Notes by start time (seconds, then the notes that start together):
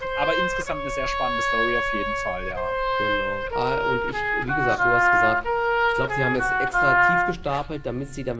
0.00 C5
0.66 C#5
2.55 C5
3.50 A#4
4.12 G#4
4.47 F#4
4.77 F4
5.44 A#4
6.08 G#4
6.38 F#4
6.72 F4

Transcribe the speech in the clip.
aber insgesamt eine sehr spannende Story auf jeden Fall, ja. Genau. Ah, und ich, wie gesagt, du hast gesagt, ich glaube, sie haben jetzt extra tief gestapelt, damit sie dann,